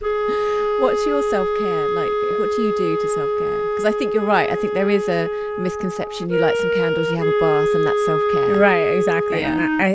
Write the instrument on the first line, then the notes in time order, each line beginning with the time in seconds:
clarinet
0.01 G#4
6.28 A#4
7.18 G#4
9.41 D#4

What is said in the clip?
What's your self care like? What do you do to self care? Because I think you're right. I think there is a misconception. You light some candles, you have a bath, and that's self care. Right, exactly. Yeah. And